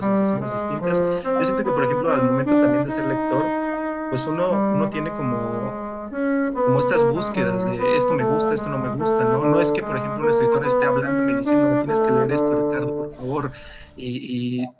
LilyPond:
\new Staff \with { instrumentName = "bassoon" } { \time 4/4 \tempo 4 = 147 g4 gis4 f4 c'4 | b4 c'4 d'4 dis'4~ | dis'2. g4 | gis2. cis'4 |
b4 ais8 gis8 fis4 b4 | a4 gis4 a4 d4 | gis4 ais4 b4 cis'4 | d'4 a4 d2 | }